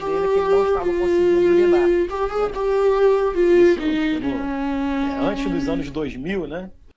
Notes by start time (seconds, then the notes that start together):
0.00 G4
0.81 F4
2.09 G4
2.30 G#4
2.54 G4
3.34 F4
3.78 D#4
4.22 C#4